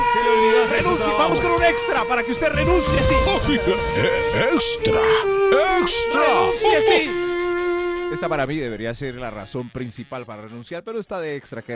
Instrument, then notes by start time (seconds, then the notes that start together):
violin
0.00 A#4
0.24 A4
0.69 A#4
2.53 C5
3.43 A#4
4.80 A4
5.22 G4
5.69 F4
5.90 A#4
6.59 A4
7.05 F4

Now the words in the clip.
Se le olvidó hacer Renuncie. Vamos con un extra para que usted renuncie sí. extra, extra. Renuncie sí. Esta para mí debería ser la razón principal para renunciar, pero está de extra, qué